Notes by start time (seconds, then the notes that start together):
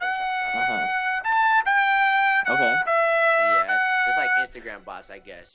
0.00 F#5
1.23 A5
1.65 G5
2.44 F#5
2.86 E5
3.67 F#5